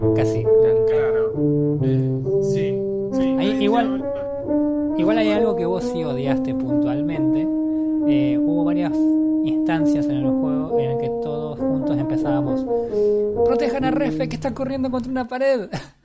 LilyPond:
\new Staff \with { instrumentName = "tuba" } { \time 4/4 \tempo 4 = 135 a,4 a2 d4 | c4 g2 c'4~ | c'4 cis'4 d'4 dis'4 | ais4 b4 c'4 d'4 |
dis'2 d'2 | dis'2 d'4 c'4 | ais2 c'8 d'8 dis'8 d'8 | c'8 ais8 gis4 ais4 dis4 | }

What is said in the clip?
Casi. Claro. nunca. Claro. Eh, sí, sí. Ahí te igual-. Igual hay algo que vos sí odiaste puntualmente. Eh, hubo varias instancias en el juego en el que todos juntos empezábamos. Protejan a Refe que está corriendo contra una pared.